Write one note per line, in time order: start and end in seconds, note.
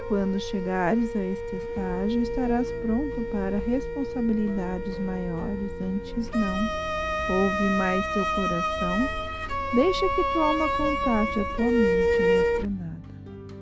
0.00 6.32 A#4
6.32 9.48 D#5
9.48 11.57 C#5
11.57 12.63 A#4